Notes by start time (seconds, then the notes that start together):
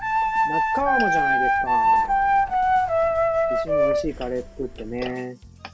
0.00 A5
0.85 G5
1.65 A5
2.07 G5
2.48 F#5
2.88 E5
3.67 D5